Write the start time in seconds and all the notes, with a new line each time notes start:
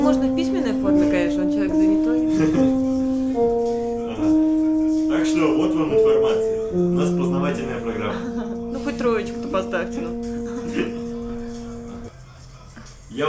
0.00 C4
0.84 D4
1.69 D#4
2.54 C4
3.34 A#3
4.17 D#4
5.88 A3
6.71 F3
7.50 A#3